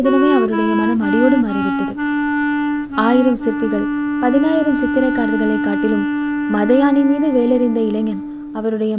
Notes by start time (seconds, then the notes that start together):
0.02 F#4
0.49 E4
0.97 D4
1.44 C#4
1.94 D4
2.88 C#4
3.37 D4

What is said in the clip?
தினமே அவருடைய மனம் அடியோடு மாறிவிட்டது. ஆயிரம் சிற்பிகள் பதினாயிரம் சித்திரக்காரர்களை காட்டிலும் மதயானை மீது வேலறிந்த இளைஞன் அவருடைய